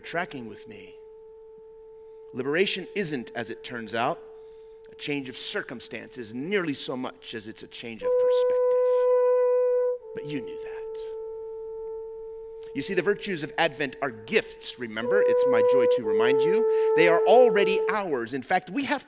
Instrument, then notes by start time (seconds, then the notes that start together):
horn
0.00 A4
8.01 B4
10.00 A4
15.02 B4
16.02 A4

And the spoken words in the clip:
tracking with me. Liberation isn't, as it turns out, a change of circumstances nearly so much as it's a change of perspective. But you knew that. You see, the virtues of Advent are gifts, remember? It's my joy to remind you. They are already ours. In fact, we have